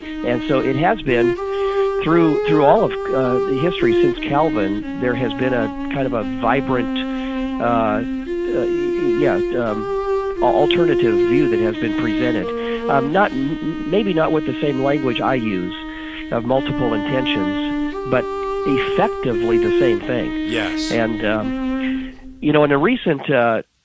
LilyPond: \new Staff \with { instrumentName = "viola" } { \time 4/4 \tempo 4 = 87 dis'4. f'8 g'4 gis'4 | g'4. f'8 dis'4 cis'4~ | cis'4 c'2. | f'2 g'4 f'4~ |
f'4 dis'4 ais4 dis'4~ | dis'1 | d'2 g'2 | f'4 dis'2 c'4 | }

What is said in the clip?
and so it has been through through all of uh, the history since Calvin. There has been a kind of a vibrant uh, uh, yeah, um, alternative view that has been presented. Um, not maybe not with the same language I use of multiple intentions, but effectively the same thing. Yes. And um, you know, in a recent uh,